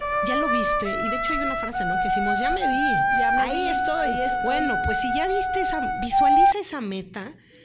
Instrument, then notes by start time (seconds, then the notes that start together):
flute
0.00 D5
0.83 E5
1.72 F#5
2.59 G5
3.47 F#5
6.09 G5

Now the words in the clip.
ya lo viste, y de hecho hay una frase, ¿no? Que decimos, ya me vi, ahí, estoy. ahí, estoy. Bueno, pues si ya viste esa, visualiza esa meta,